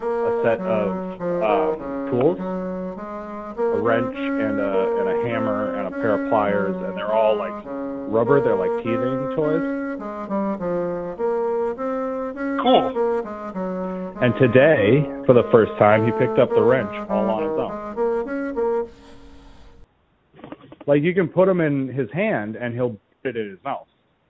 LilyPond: \new Staff \with { instrumentName = "bassoon" } { \time 4/4 \tempo 4 = 102 ais4 fis4 f8 dis8 cis4 | fis4 gis4 ais8 c'8 cis'4 | ais4 c'4 cis'4 fis4 | gis4 cis4 ais4 c'4 |
cis'4 gis8 g8 f4 ais4 | c'4 cis'8 c'8 ais8 gis8 fis4 | gis4 cis4 gis4 a4 | ais8 gis8 g8 dis8 gis8 ais8 cis'8 ais8 | }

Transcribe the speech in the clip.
a set of um, tools, a wrench and a and a hammer and a pair of pliers, and they're all like rubber. They're like teething toys. Cool. And today, for the first time, he picked up the wrench all on his own. Like you can put him in his hand and he'll fit it in his mouth.